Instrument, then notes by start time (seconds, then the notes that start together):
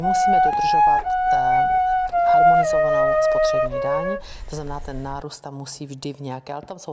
flute
0.00 F#5
0.47 G#5
1.03 F#5
2.11 F5
2.62 D#5
3.69 C#5